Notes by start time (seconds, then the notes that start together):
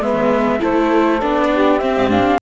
0.00 G#3 B3 B4 E5
0.59 A3 E4 A4 C5
1.21 B3 D4 D5
1.52 G4
1.78 C4 E5
2.08 D4 F5